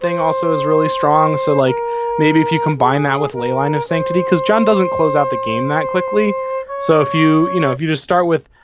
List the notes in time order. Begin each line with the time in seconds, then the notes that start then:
0.00 C5
1.64 A#4
2.75 G#4
3.31 A#4
3.88 C5
6.66 C#5